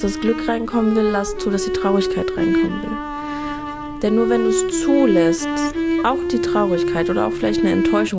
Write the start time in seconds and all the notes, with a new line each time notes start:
0.00 D#4
0.70 G#4
1.36 F#4
2.37 E4
2.68 D4
4.05 F#4
4.70 E4
5.39 D4
5.73 E4
6.09 F4
7.41 E4